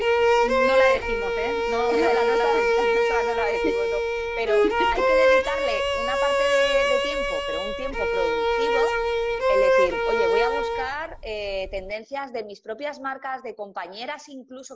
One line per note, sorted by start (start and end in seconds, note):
0.00 0.48 A#4
0.48 0.98 C5
1.01 4.45 A#4
4.45 4.70 G#4
4.70 4.95 A#4
4.96 5.43 C5
5.43 7.91 C#5
7.93 9.39 A#4
9.39 9.89 C5
9.90 10.89 A#4